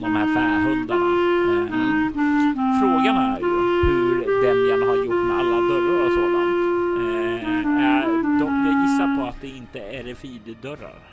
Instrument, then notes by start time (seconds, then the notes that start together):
clarinet
0.00 D#4
0.88 F4
1.67 D#4
2.14 D4
2.53 C4
3.39 F4
4.23 G4
5.07 F4
7.41 D#4
7.62 D4
8.01 E4
8.22 D4
8.43 C#4